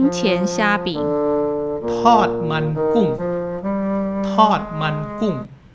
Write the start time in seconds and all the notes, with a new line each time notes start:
0.00 F3
0.93 D3
1.80 A#2
2.74 D#3
3.17 F3
3.62 G3
4.55 G#3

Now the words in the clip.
钱虾饼，ทอดมันกุ้งทอดมันกุ้ง